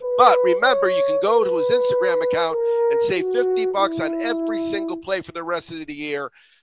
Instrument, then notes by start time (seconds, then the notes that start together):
horn
0.00 B4
0.61 C#5
1.24 B4
2.50 A#4
3.13 F#4
3.77 E4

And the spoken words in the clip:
But remember, you can go to his Instagram account and save 50 bucks on every single play for the rest of the year.